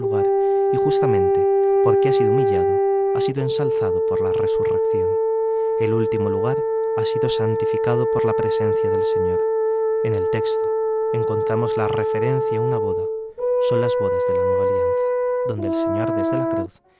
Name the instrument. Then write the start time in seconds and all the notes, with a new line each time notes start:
horn
0.00 G4
3.36 A4
13.38 B4
15.57 E4